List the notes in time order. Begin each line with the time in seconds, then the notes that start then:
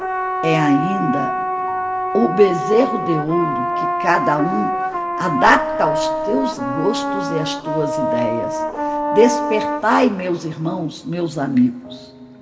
0.00 F#4
3.28 F4
4.37 F#4
4.92 F4
5.48 D#4
6.56 C#4
7.64 D#4
8.75 D4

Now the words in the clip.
é ainda o bezerro de ouro que cada um adapta aos teus gostos e às tuas ideias. Despertai, meus irmãos, meus amigos